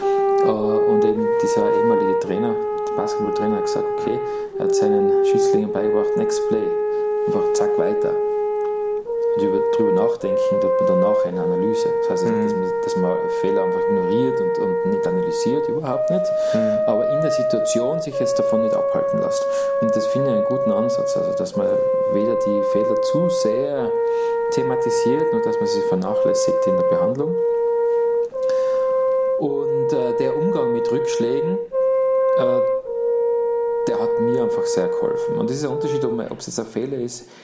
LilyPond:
\new Staff \with { instrumentName = "horn" } { \time 4/4 \tempo 4 = 53 g'8 gis'8 ais'4 gis'2 | g'4 gis'2. | ais'4 c''4 ais'2~ | ais'2 dis''2 |
cis''2. c''4~ | c''4 ais'2 c''4 | ais'4 c''4 ais'2 | c''4 ais'2~ ais'8 a'8 | }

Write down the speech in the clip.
Äh, und eben dieser ehemalige Trainer, der Basketballtrainer, hat gesagt, okay, er hat seinen Schützlingen beigebracht, next play, einfach zack weiter und über, drüber nachdenken, tut man danach eine Analyse. Das heißt mhm. nicht, dass man, dass man Fehler einfach ignoriert und, und nicht analysiert, überhaupt nicht, mhm. aber in der Situation sich jetzt davon nicht abhalten lässt. Und das finde ich einen guten Ansatz, also dass man weder die Fehler zu sehr thematisiert, nur dass man sie vernachlässigt in der Behandlung. Und äh, der Umgang mit Rückschlägen, äh, der hat mir einfach sehr geholfen. Und das ist ein Unterschied, ob, es jetzt ein Fehler ist,